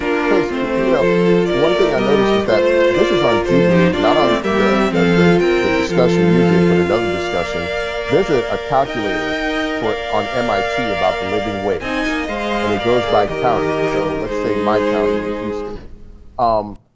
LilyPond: <<
  \new Staff \with { instrumentName = "violin" } { \time 4/4 \tempo 4 = 122 ais'4 c''2 d''4 | dis''4 c''4 d''4 c''4 | d''4 e''4 f''4 g''4 | f''1~ |
f''2 g''2 | f''1 | gis''4 f''2 dis''4~ | dis''4 c''2. | }
  \new Staff \with { instrumentName = "violin" } { \time 4/4 f'4. g'8 a'4 ais'4~ | ais'4 c''4. ais'8 a'8 g'8 | f'4 g'4 a'4 ais'4 | a'2 d''2~ |
d''2 dis''2 | d''1 | dis''2 d''4 ais'4~ | ais'4 gis'2. | }
  \new Staff \with { instrumentName = "viola" } { \time 4/4 d'4 c'4 f'2 | g'4 f'2~ f'8 dis'8 | d'8 c'8 ais8 c'4 f'4 e'8 | f'2. ais'4~ |
ais'1~ | ais'1 | dis'4 c''4 ais'8 gis'8 g'4~ | g'4 dis'2. | }
  \new Staff \with { instrumentName = "cello" } { \time 4/4 ais4 a4 f4 ais8 a8 | g4 a4 ais4 f4 | ais8 a8 g4 f4 c'4 | f2 ais2~ |
ais2 dis'2 | ais1 | c'8 ais8 gis4 ais4 dis4~ | dis4 gis2. | }
>>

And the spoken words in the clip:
Because you know, one thing I noticed is that this was on Jubilee, not on the uh, the the discussion you did, but another discussion. There's a, a calculator for on MIT about the living wage, and it goes by county. So let's say my county in Houston. Um,